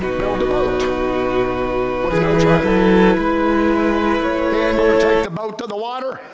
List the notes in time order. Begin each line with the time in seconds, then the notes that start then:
0.00 B2 D#4 F#4 B4
2.09 E3 E4 G#4
2.63 F#3 A4
3.16 G#3 B4
4.19 A3 C#5
4.75 A4